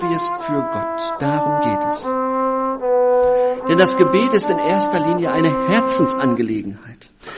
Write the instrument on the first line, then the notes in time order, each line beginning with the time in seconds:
trombone
0.00 F4
0.39 E4
1.19 D4
2.02 C4
2.79 B3
3.62 C4
4.40 D4
5.21 C4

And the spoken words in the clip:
wirst für Gott. Darum geht es. Denn das Gebet ist in erster Linie eine Herzensangelegenheit.